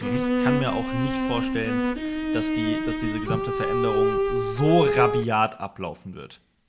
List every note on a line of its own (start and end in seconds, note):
0.01 0.65 B3
0.65 1.63 C4
1.65 1.96 B3
1.96 3.25 D#4
3.25 4.56 G4
4.57 5.22 G#4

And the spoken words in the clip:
Mhm. Und ich kann mir auch nicht vorstellen, dass, die, dass diese gesamte Veränderung so rabiat ablaufen wird.